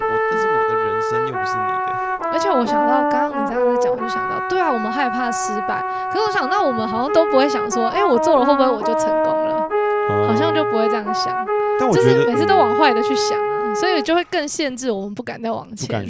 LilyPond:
\new Staff \with { instrumentName = "trombone" } { \time 4/4 \tempo 4 = 136 a'2. fis'4~ | fis'4 e'4 d'4. cis'8 | b4 fis'2.~ | fis'1 |
gis'4. fis'8 f'8 dis'8 cis'4 | dis'2 gis'2~ | gis'4 fis'4 gis'4 ais'4 | gis'1 | }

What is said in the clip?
我但是嗯。我的人生又不是你的，而且我想到，刚刚你这样在讲，我就想到，对啊，我们害怕失败，可是我想到，我们好像都不会想说，哎、我做了会不会我就成功了？好像就哦不会这样想，但我觉得就是每次都嗯往坏的去想啊，所以就会更限制我们不敢再往不敢前。